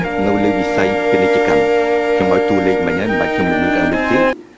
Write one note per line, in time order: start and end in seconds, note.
0.00 3.04 A#3
0.00 3.04 D4
0.00 3.88 A#4
0.00 3.06 F5
3.04 3.47 D#4
3.04 4.33 D#4
3.04 3.92 G5
3.49 3.92 D4
3.91 4.33 C4
3.91 4.33 C5
3.91 4.33 G#5